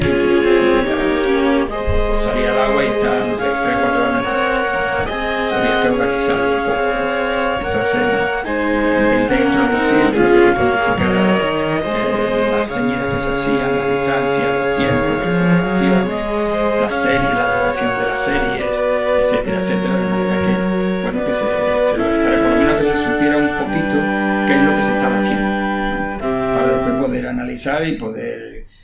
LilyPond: <<
  \new Staff \with { instrumentName = "clarinet" } { \time 4/4 \tempo 4 = 71 cis''2 dis''2 | f''4 fis''4 gis''8 fis''8 f''4~ | f''4 fis''4 gis''4 fis''4 | f''4 dis''2 f''4~ |
f''2. dis''4 | f''4 fis''4 d''4 cis''4~ | cis''4 d''4 e''4 fis''4 | g''2. e''4 | }
  \new Staff \with { instrumentName = "violin" } { \time 4/4 gis'4 g'4 c''2 | cis''2 dis''4 cis''4~ | cis''2 c''4 ais'4 | gis'8 cis''4. c''4 cis''4~ |
cis''2.~ cis''8 c''8 | cis''2 b'4 ais'4~ | ais'4 b'4 a'2 | b'2. g'4 | }
  \new Staff \with { instrumentName = "viola" } { \time 4/4 f'4 dis'8 cis'8 gis'2~ | gis'4 ais'4 gis'2~ | gis'4 ais'4 dis'4 cis'8 dis'8 | f'8 fis'16 gis'16 ais'4 gis'2~ |
gis'1~ | gis'4 fis'2.~ | fis'2 e'4 d'4~ | d'2. c'4 | }
  \new Staff \with { instrumentName = "cello" } { \time 4/4 cis'8 c'8 ais4 gis2 | cis'4 c'8 ais8 c'4 cis'4 | c'4 ais4 gis4 ais8 c'8 | cis'8 ais8 fis8 dis8 gis4 cis4~ |
cis4. dis8 f8 fis8 gis4 | cis'8 b8 ais4 b4 fis4~ | fis4 b4 cis'4 d'4 | g2. c4 | }
>>